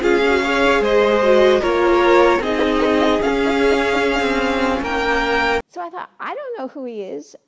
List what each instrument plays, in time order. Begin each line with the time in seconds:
0.00 cello C#4, viola F4, violin G#4 F5
0.25 viola F#4
0.43 viola G#4, violin C#5
0.80 cello G#3, violin C5 D#5
1.22 viola F#4
1.60 cello A#3, viola F4, violin A#4 C#5
2.39 cello C4, viola D#4, violin G#4 D#5
3.21 viola C#4, cello C#4, violin F5
4.20 cello C4
4.81 cello A#3, violin A#4 G5